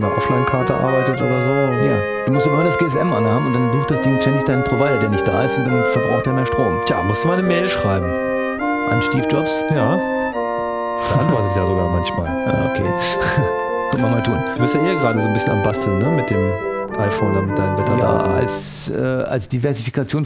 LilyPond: <<
  \new Staff \with { instrumentName = "trumpet" } { \time 4/4 \tempo 4 = 103 cis''4. dis''8 f''4 dis''4 | f''4 cis''4.~ cis''16 dis''4 f''16~ | f''8. g''4 f''8 dis''8 d''4~ d''16~ | d''4.~ d''16 dis''4 f''4 g''16~ |
g''8. a''4 ais''2~ ais''16~ | ais''4 g''4 a''2 | g''4 f''4 g''4 e''4~ | e''4 d''8 c''8 b'8 c''8 b'4 | }
  \new Staff \with { instrumentName = "horn" } { \time 4/4 gis'4 ais'8 c''8 cis''4 c''4~ | c''4 ais'2 gis'4~ | gis'8. ais'4 c''4 ais'4~ ais'16~ | ais'8. d''4 c''4 ais'4~ ais'16~ |
ais'8. c''4 d''2~ d''16~ | d''4 c''2.~ | c''8 ais'8 a'4 g'2 | c''8 b'8 a'8 g'8 fis'4 g'4 | }
  \new Staff \with { instrumentName = "trombone" } { \time 4/4 f'4 fis'4 gis'2 | f'2~ f'8. dis'4 cis'16~ | cis'4.~ cis'16 c'4 f'4~ f'16~ | f'8. g'2 f'4 dis'16~ |
dis'4.~ dis'16 f'2~ f'16~ | f'4 e'4 f'2 | e'4 f'4 d'4 c'8 d'8 | e'4 a4 d'2 | }
  \new Staff \with { instrumentName = "tuba" } { \time 4/4 cis'4 fis4 cis4 gis4 | a4 ais4.~ ais16 c'4 cis'16~ | cis'8. g4 a4 ais4~ ais16~ | ais8. b4 c'4 d'4 dis'16~ |
dis'8. c'4 ais2~ ais16 | g4 c'4 f8 g8 a8 ais8 | c'4 d'4 b4 c'8 b8 | a8 g8 fis8 e8 d4 g4 | }
>>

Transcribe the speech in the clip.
einer Offline-Karte arbeitet oder so. Ja. Du musst immer das GSM anhaben und dann sucht das Ding ständig deinen Provider, der nicht da ist und dann verbraucht er mehr Strom. Tja, musst du mal eine Mail schreiben. An Steve Jobs? Ja. Der antwortet ja sogar manchmal. Ah, okay. Können wir mal tun. Du bist ja eher gerade so ein bisschen am Basteln, ne? Mit dem iPhone, da mit deinen Ja, Wetterdaten. als, äh, als Diversifikation